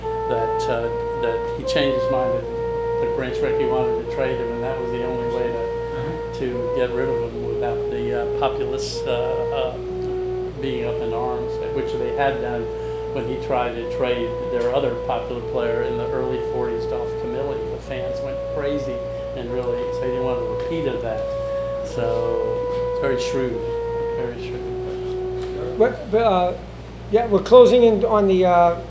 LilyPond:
\new Staff \with { instrumentName = "horn" } { \time 4/4 \tempo 4 = 74 a'4 ais'4 c''4 ais'4 | a'4 ais'2. | b'8 ais'8 gis'2 ais'4 | fis'4 a'2.~ |
a'4 b'2 a'4~ | a'2 cis''2 | b'2 cis''4 b'4~ | b'4 ais'4 fis'2 | }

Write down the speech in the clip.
that uh, that he changed his mind that, that Branch Rickey wanted to trade him, and that was the only way to to get rid of him without the uh, populace uh, uh, being up in arms, which they had done when he tried to trade their other popular player in the early 40s, Dolph Camilli. The fans went crazy and really, so he didn't want a repeat of that. So it's very shrewd, very shrewd. What, but, uh, yeah, we're closing in on the, uh,